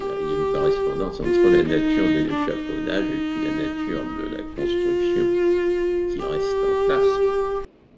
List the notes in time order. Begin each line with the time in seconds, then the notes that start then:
0.00 G4
1.24 F4
1.66 D#4
2.30 D4
2.49 D#4
4.56 F4
6.18 G4